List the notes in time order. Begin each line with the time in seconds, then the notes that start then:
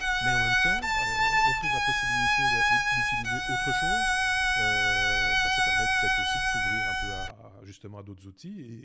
0.00 F#5
0.81 A5
1.62 G#5
3.24 F#5